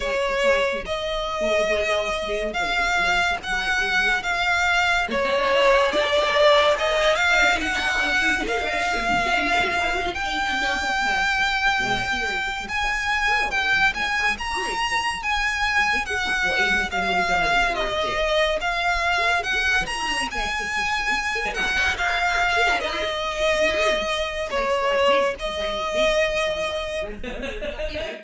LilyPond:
\new Staff \with { instrumentName = "violin" } { \time 4/4 \tempo 4 = 71 cis''4 dis''2 f''4 | fis''4 f''4 cis''4 d''4 | dis''8 f''8 fis''4 f''2 | g''2. gis''4 |
g''8 gis''8 ais''4 gis''4 fis''4 | f''4 dis''4 f''4 fis''8 ais''8 | gis''4. fis''8 f''4 dis''4~ | dis''4 cis''4 dis''2 | }